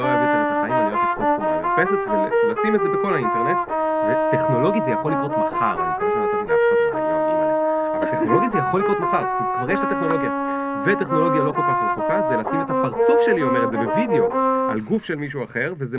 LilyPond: \new Staff \with { instrumentName = "trombone" } { \time 4/4 \tempo 4 = 130 d'4. dis'8 f'8 d'8 dis'8 f'8 | g'8 dis'8 ais'8 gis'8 g'4 f'4 | dis'2. cis'8 dis'8 | f'8 fis'8 gis'4 ais'4 dis'4~ |
dis'2 f'8 fis'8 gis'8 f'8 | fis'4 cis'2. | c'4 f'4 dis'4 cis'8 c'8 | ais4 c'8. cis'16 dis'8 ais8 c'4 | }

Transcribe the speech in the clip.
אוהב יותר את החיים, אני הולך לקפוץ פה מהמרפסת ולשים את זה בכל האינטרנט, וטכנולוגית זה יכול לקרות מחר, אני מקווה שלא נתתי לאף אחד רעיון, אימא'לה, אבל טכנולוגית זה יכול לקרות מחר, כבר- יש את הטכנולוגיה. וטכנולוגיה לא כל כך רחוקה, זה לשים את הפרצוף שלי, אומר את זה בווידאו, על גוף של מישהו אחר, וזה